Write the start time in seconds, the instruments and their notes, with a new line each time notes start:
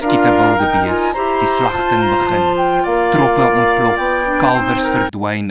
0.00 bassoon D4, clarinet F4, oboe A#4, flute F5
0.57 clarinet D#4, bassoon D#4, flute G5
0.85 clarinet F4, flute G#5
1.12 bassoon E4, clarinet G4, oboe C5, flute A#5
1.70 bassoon F4, clarinet F4, flute A5
2.00 flute A#5
2.26 bassoon F3, flute A5
2.57 flute G5
2.82 bassoon A#3, oboe D5, flute F5
3.96 bassoon B3, flute G5
4.25 clarinet D4
4.53 bassoon C4, clarinet D#4, oboe C5
4.83 oboe A#4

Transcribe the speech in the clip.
skiet 'n wilde bees. Die slagting begin troppe ontplof, kalwers verdwyn,